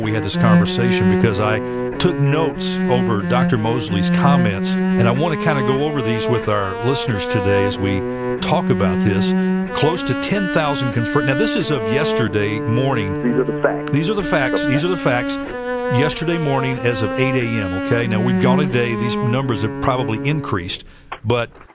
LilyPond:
\new Staff \with { instrumentName = "cello" } { \time 4/4 \tempo 4 = 93 dis8 f8 fis4 b,4 cis4 | fis4 f8 dis8 f4 fis4 | gis4 a4 ais4 b4 | b,4 fis2 b8 cis'8 |
d'8 cis'8 d'4 a4 d4~ | d2 d'4 cis'4 | b4 ais4 c'4 cis'4 | fis4 gis4 cis2 | }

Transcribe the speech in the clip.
we had this conversation because I took notes over Dr. Mosley's comments, and I want to kind of go over these with our listeners today as we talk about this close to 10,000 confirmed. Now, this is of yesterday morning. These are the facts. These are the facts. These are the facts. Yesterday morning, as of 8 a.m., okay? Now, we've gone a day. These numbers have probably increased. But